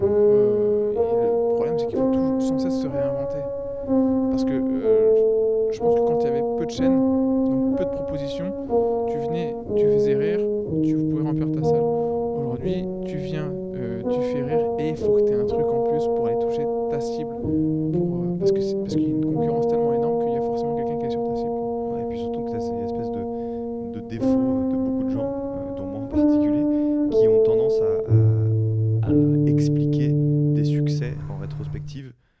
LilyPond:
\new Staff \with { instrumentName = "tuba" } { \time 4/4 \tempo 4 = 62 gis4 ais4 c'4 cis'4 | c'4 a4 ais4 c'4 | cis'4 ais4 gis4 dis4 | ais4 fis4. b8 ais8 gis8 |
ais2 dis8 f8 g8 dis8 | ais1~ | ais4 c'4 cis'4 d'4 | a4 a,4 d2 | }